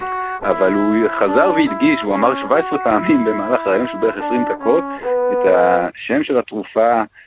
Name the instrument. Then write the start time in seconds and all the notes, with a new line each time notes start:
trombone
0.00 F#4
0.43 E4
1.26 D4
1.66 E4
2.11 C#4
2.52 F#4
2.92 E4
4.19 D4
4.59 C#4
5.03 B3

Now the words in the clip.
אבל הוא חזר והדגיש, הוא אמר 17 פעמים במהלך רעיון של בערך 20 דקות, את השם של התרופה